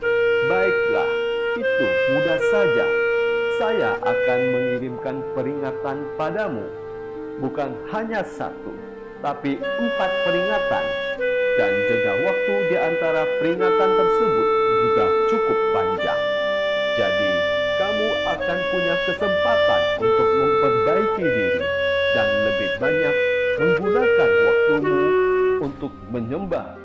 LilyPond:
\new Staff \with { instrumentName = "clarinet" } { \time 4/4 \tempo 4 = 75 ais'2 c''4 ais'4~ | ais'4 b'4 a'2~ | a'1 | cis''2 b'2~ |
b'4 a'2. | d''2. cis''4 | d''4 a'4. b'8 cis''4~ | cis''8 b'4 ais'16 gis'16 ais'4 fis'4 | }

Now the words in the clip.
Baiklah, itu mudah saja. Saya akan mengirimkan peringatan padamu, bukan hanya satu, tapi empat peringatan dan jeda waktu di antara peringatan tersebut juga cukup panjang. Jadi, kamu akan punya kesempatan untuk memperbaiki diri dan lebih banyak menggunakan waktumu untuk menyembah